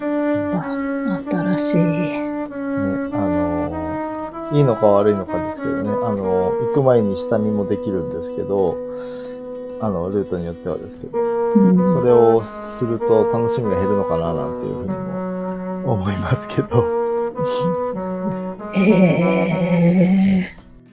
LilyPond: \new Staff \with { instrumentName = "bassoon" } { \time 4/4 \tempo 4 = 97 d'4 cis'4 d'2 | cis'4 d'4 dis'4 e'4~ | e'8 dis'8 cis'8 b8 ais4 b4~ | b1~ |
b2 ais4 b8 a8 | gis4 ais4 b4 b,4 | fis2 gis4 ais4 | b4 fis4 gis8 fis8 e8 fis8 | }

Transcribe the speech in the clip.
わ新しい。ね、あの、いいのか悪いのかですけどね、あの、行く前に下見もできるんですけど、あの、ルートによってはですけど、うん、それをすると楽しみが減るのかななんていうふうにも思いますけど、へえ。